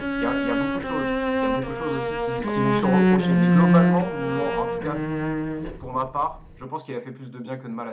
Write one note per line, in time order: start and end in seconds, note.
0.00 0.80 C#4
0.83 1.62 C4
1.62 2.42 A#3
2.43 2.83 G#3
2.83 3.19 F#3
3.19 3.99 F3
4.01 4.81 A#3
4.84 5.64 D#3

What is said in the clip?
Il y, a, il y a beaucoup de choses. Il y a beaucoup de choses aussi qui, qui lui sont reprochées. Mais globalement, moi, en tout cas, pour ma part, je pense qu'il a fait plus de bien que de mal à